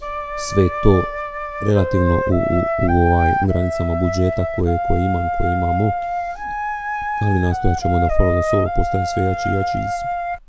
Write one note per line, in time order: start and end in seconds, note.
0.00 1.73 D5
1.74 2.31 C5
2.31 2.88 E5
2.88 3.45 G5
3.47 4.62 E5
4.65 6.35 F5
6.35 7.50 G#5
7.51 7.79 F#5
7.80 8.09 F5
8.09 8.65 D#5
8.65 10.38 F5